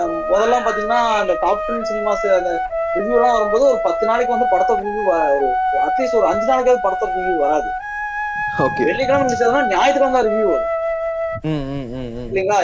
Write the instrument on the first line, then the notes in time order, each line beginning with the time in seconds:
flute
0.00 D#5
1.79 E5
2.37 F#5
2.69 E5
2.99 D#5
3.63 E5
4.21 F#5
4.83 G#5
5.40 F#5
5.99 E5
6.60 F#5
7.79 G#5
8.99 F#5
10.21 E5